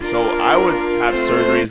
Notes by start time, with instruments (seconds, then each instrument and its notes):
0.00 cello A#3, viola D4, violin F4 A#4
1.09 cello A3, viola C4, violin C5